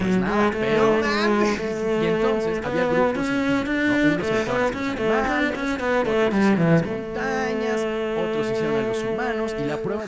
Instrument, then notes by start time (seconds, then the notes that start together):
cello
0.00 F#3
0.26 G#3
0.53 A3
1.04 G#3
1.57 A3
2.62 B3
3.15 C#4
3.66 D4
4.21 A3
4.46 B3
4.73 C#4
4.97 A3
5.27 D4
5.55 C#4
5.79 B3
6.05 A3
6.31 G3
6.57 E3
6.84 A3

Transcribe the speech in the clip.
No es nada, pero... No mames. Y entonces había grupos científicos, ¿no? Unos se dedicaban a hacer los animales, otros hicieron las montañas, otros hicieron a los humanos, y la prueba